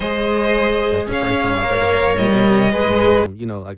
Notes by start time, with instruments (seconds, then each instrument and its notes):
0.00 cello G#3, viola G#4, violin C5 D#5
1.06 cello C#4, violin C#5 F5
1.61 cello A#3, viola A#4
2.16 cello G3, violin D#5
2.72 cello G#3, viola G#4, violin B4